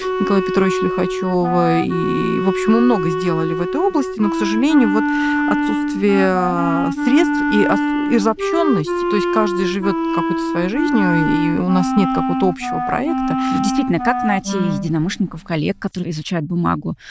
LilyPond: \new Staff \with { instrumentName = "clarinet" } { \time 4/4 \tempo 4 = 129 fis'2. b4 | fis'1~ | fis'4 e'4 d'2~ | d'4 cis'8 b8 cis'4 d'4~ |
d'2 g'4 f'4~ | f'4 e'2 d'4~ | d'4 c'2 b4 | c'2 b4 g4 | }